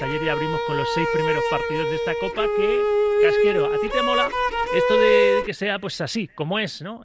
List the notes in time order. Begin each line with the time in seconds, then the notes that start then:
0.00 A#4
2.36 G#4
3.90 C#5
4.31 B4
4.51 A#4
4.66 B4